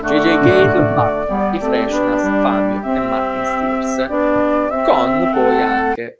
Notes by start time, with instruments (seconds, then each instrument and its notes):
0.00 bassoon D3, clarinet A3, oboe F#4, flute D5
1.26 bassoon G3, clarinet B3, oboe G4
1.60 bassoon A3, clarinet C4
1.88 bassoon B3, clarinet D4
2.22 bassoon G3
2.82 clarinet C4, bassoon C4, flute E5
4.08 bassoon B3, clarinet D4, flute D5
4.69 bassoon C4, clarinet C4, flute E5
5.32 bassoon A3, oboe A4, flute F#5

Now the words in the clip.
JJ Gale battono i Freshness, Fabio e Martin Steers, con poi anche